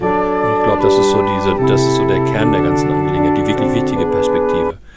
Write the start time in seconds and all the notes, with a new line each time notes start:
0.00 F#3 D4 A4 D5
0.79 G3 G4 B4
1.57 C3 E4 A4
2.35 D3 D4 F#4
3.16 D4
3.56 C4
3.93 B3 G#4 B4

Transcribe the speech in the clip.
Und ich glaube, das ist so diese, das ist so der Kern der ganzen Angelegenheit, die wirklich wichtige Perspektive.